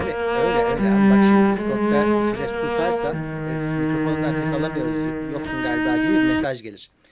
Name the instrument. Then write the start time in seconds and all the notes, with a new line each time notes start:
cello
0.00 A#3
0.79 G3
1.57 G#3
2.34 A#3
3.12 D#3
5.45 D#4